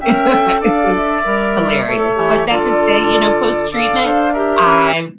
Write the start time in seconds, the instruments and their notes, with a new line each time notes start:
0.00 bassoon C#4, clarinet A#4, oboe E5, flute G5
0.29 clarinet A4
0.61 bassoon D4, oboe D5, flute F5
0.95 flute E5
1.23 bassoon G3, clarinet A#4
1.85 bassoon A3, clarinet A4, oboe C#5
2.16 clarinet G4
2.47 bassoon D3, clarinet F4, oboe A4, flute D5
3.69 clarinet A4, oboe D5, flute F5
4.02 bassoon D4, oboe C5
4.33 clarinet G4, oboe A#4, flute E5
4.61 bassoon C#4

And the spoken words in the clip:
it was hilarious. But that to say, you know, post treatment, I